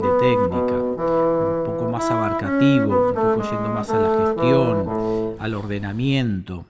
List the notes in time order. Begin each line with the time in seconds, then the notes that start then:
0.00 B3
0.50 B2
0.96 E3
1.96 E4
2.43 C#4
2.88 B3
3.14 A3
3.37 G#3
3.87 A3
4.35 E3
4.85 A2